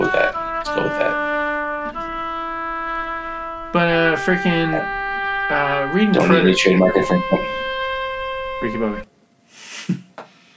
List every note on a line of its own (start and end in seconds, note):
0.00 0.32 F#4
0.32 0.64 E4
0.64 1.93 D4
1.93 3.86 E4
3.88 6.46 G4
6.47 9.04 C5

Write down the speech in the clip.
with that. Let's go with that. but uh, freaking uh, reading Don't need Predator. trademark infringement. Ricky Bobby.